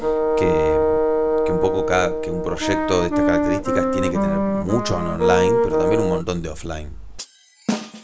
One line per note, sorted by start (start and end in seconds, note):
0.00 2.59 D#3
2.59 3.09 D#4
3.09 3.61 D4
3.64 4.13 C4
4.13 4.64 G3
4.67 5.18 G#3
5.18 5.68 A#3
5.68 6.20 D#3